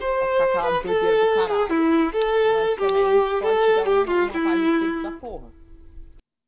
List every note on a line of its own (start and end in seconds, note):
0.00 0.62 C5
0.62 0.83 B4
0.87 1.48 A4
1.48 1.69 G#4
1.69 2.12 E4
2.13 2.77 A4
2.78 3.42 G4
3.42 3.85 A4
3.85 4.07 G4
4.07 4.29 F4
4.33 5.20 E4